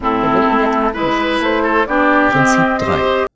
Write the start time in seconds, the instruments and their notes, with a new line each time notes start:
0.00 bassoon A2, clarinet C4, oboe E4, flute A4
0.48 bassoon A3
0.93 bassoon G#3, clarinet E4, oboe B4, flute B4
1.39 bassoon A3, flute C5
1.63 oboe A4
1.86 bassoon B3, clarinet D4, oboe G4, flute D5
2.31 bassoon C4, clarinet C4, flute D#5
2.80 clarinet G4, oboe C5